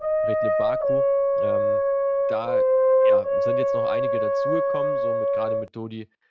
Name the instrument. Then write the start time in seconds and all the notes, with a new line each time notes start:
horn
0.00 D#5
0.81 C#5
2.44 C5
3.23 C#5